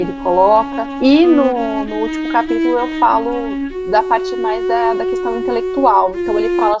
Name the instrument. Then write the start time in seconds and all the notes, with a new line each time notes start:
viola
0.00 C#4
1.22 B3
1.55 C#4
1.87 D#4
2.47 E4
2.76 D#4
3.09 C#4
3.70 F#4
6.13 F4